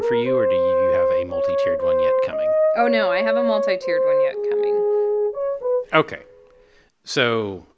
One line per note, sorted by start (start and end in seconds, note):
0.00 0.25 A#4
0.25 1.26 C5
1.28 1.79 C#5
1.79 2.30 C5
2.30 2.78 D#5
2.78 3.80 C#5
3.81 4.31 C5
4.31 5.33 G#4
5.33 5.58 C#5
5.60 5.86 B4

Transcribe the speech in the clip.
for you or do you have a multi-tiered one yet coming? Oh no, I have a multi-tiered one yet coming. Okay. So